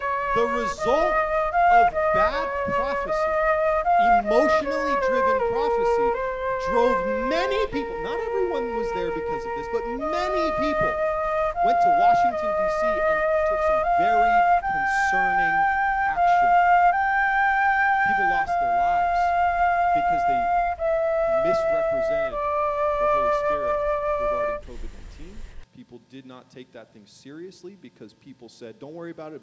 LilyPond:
\new Staff \with { instrumentName = "flute" } { \time 4/4 \tempo 4 = 78 cis''4 dis''4 f''8 dis''8 cis''4 | dis''4 f''8 dis''8 cis''8 c''8 ais'4 | c''2 ais'2~ | ais'4 dis''2 f''4 |
dis''2 f''4 g''4~ | g''4 f''4 g''2 | f''2. e''4~ | e''4 d''2. | }